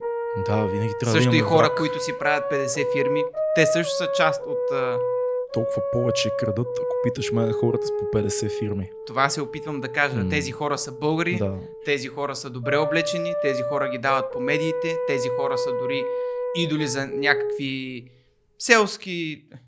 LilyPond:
\new Staff \with { instrumentName = "horn" } { \time 4/4 \tempo 4 = 109 ais'2 b'2 | cis''4 b'4 dis''4 cis''4 | b'2 cis''2 | b'4 gis'2. |
a'1~ | a'2. d''4~ | d''4. c''8 b'2~ | b'2~ b'8 a'8 gis'4 | }